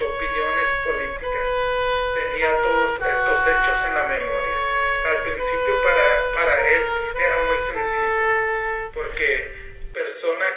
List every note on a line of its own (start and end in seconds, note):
0.00 1.19 C#5
1.22 2.40 B4
2.40 2.99 A#4
2.99 4.18 F#4
4.18 5.37 C#5
5.38 6.56 B4
6.56 7.14 A#4
7.14 7.73 B4
7.74 8.93 A4